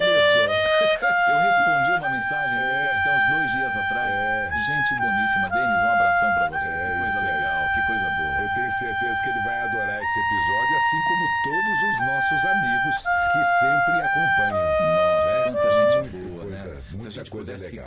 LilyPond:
\new Staff \with { instrumentName = "clarinet" } { \time 4/4 \tempo 4 = 120 d''4 dis''4 f''2 | g''1~ | g''4 gis''4 g''4 f''4~ | f''4 g''2.~ |
g''1 | ais''2. a''4 | g''2 f''2 | g''4 dis''2 d''4 | }